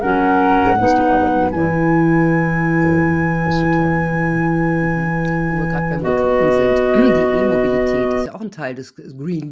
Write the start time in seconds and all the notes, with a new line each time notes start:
0.00 F#3 C#4 A#4 F#5
0.76 B3 D#4 B4
1.51 E3 E4 G#5
6.02 B3 F#4 D#5